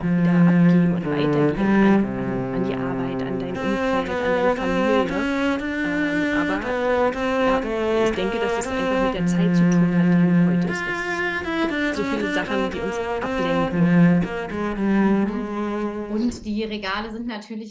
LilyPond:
\new Staff \with { instrumentName = "cello" } { \time 4/4 \tempo 4 = 118 f2 d4 g4 | c2. c'4 | b4 c'4 cis'4 d'4~ | d'4 b4 c'4 a4 |
ais4 c'4 f2~ | f4 f'4. e'8 d'8 cis'8 | d'8 c'8 ais4 c'4 f4 | ais8 gis8 g4 gis2 | }